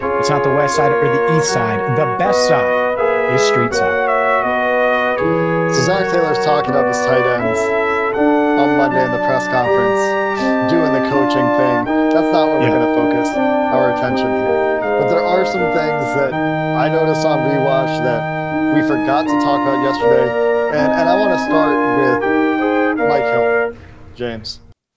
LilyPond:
<<
  \new Staff \with { instrumentName = "trumpet" } { \time 4/4 \tempo 4 = 81 cis''2. dis''4 | e''4 fis''8 e''8 dis''4 cis''4~ | cis''4 d''4 e''4 fis''4 | a''4 ais''4 a''2 |
g''1 | f''2 g''2~ | g''4. gis''8 ais''2 | gis''2 g''4 f''4 | }
  \new Staff \with { instrumentName = "horn" } { \time 4/4 gis'4 ais'2 b'4~ | b'4 cis''4 b'2 | ais'4 b'4 a'2 | d''2 dis''4 d''4 |
ais'2 d''4 g'4 | c''4 ais'2.~ | ais'2. d''4 | dis''4 ais'4. c''8 d''4 | }
  \new Staff \with { instrumentName = "trombone" } { \time 4/4 f'2 fis'2 | gis'4 fis'2 gis'4 | fis'2 e'4 d'4~ | d'4 g'2 f'4 |
dis'2 d'4 dis'4~ | dis'4 d'4 dis'2~ | dis'2 f'4 ais'4 | dis'4 f'4 g'8 gis'8 ais'4 | }
  \new Staff \with { instrumentName = "tuba" } { \time 4/4 cis'4 ais4 fis4 b4 | ais8 gis8 ais4 b4 e4 | fis4 b4 cis'4 d'4 | fis4 g4 c'4 d'4 |
dis'4. d'8 c'8 b8 c'8 ais8 | gis4 ais4 dis2~ | dis4 dis'4 d'4 ais4 | c'4 d'4 dis'4 ais4 | }
>>